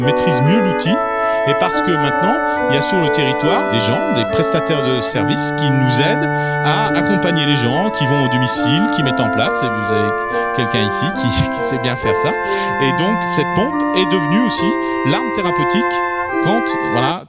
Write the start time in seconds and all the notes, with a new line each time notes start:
0.00 B3 D4 F#4 B4
0.44 G#4
0.84 C#4 E4 A4 E5
1.71 D4 F#5
2.12 C#4
2.56 B3 B4
3.00 A3
3.40 G3 E5
4.27 A3 C#4 A4
5.12 D3 D4 F#5
6.87 D4
7.71 C#4 E4 A5
8.54 D4 F5
8.99 C4 E4
9.43 A#3 F4 D5
9.87 A3
10.30 A#3 G5
10.72 G3
11.12 C4 E4 C5
11.56 A#3
12.02 A3 F4 A5
12.45 G3
12.86 F3
13.68 D4 D5 A#5
14.57 E4 G4 C5
15.40 F4 A5
16.27 E4 G4 G5
16.69 A5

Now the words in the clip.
maîtrisent mieux l'outil et parce que maintenant, il y a sur le territoire des gens, des prestataires de services qui nous aident à accompagner les gens, qui vont au domicile, qui mettent en place, et vous avez quelqu'un ici qui sait bien faire ça. Et donc, cette pompe est devenue aussi l'arme thérapeutique quand, voilà,